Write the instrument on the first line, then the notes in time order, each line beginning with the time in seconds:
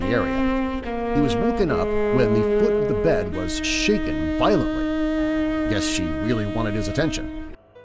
viola
0.00 C4
0.84 A#3
1.67 G#3
3.32 D#4